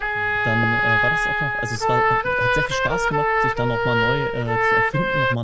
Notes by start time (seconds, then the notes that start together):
0.00 G#4
1.80 A4
2.23 B4
2.70 C5
2.89 A#4
3.11 A4
3.55 A#4
4.46 A4
4.93 C5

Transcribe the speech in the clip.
mhm. dann äh, war das auch noch, also es war, hat sehr viel Spaß gemacht, sich dann nochmal neu äh, zu erfinden, nochmal